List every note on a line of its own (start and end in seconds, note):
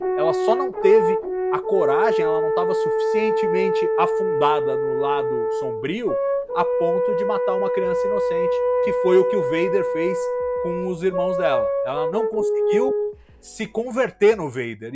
0.01 0.72 F#4
0.73 0.81 G#4
0.81 1.22 A4
1.23 1.63 F#4
1.63 6.05 A4
6.05 6.47 C#5
6.48 11.10 B4
11.10 11.92 C#5
11.93 12.13 B4
12.13 12.33 A4
12.33 13.15 G#4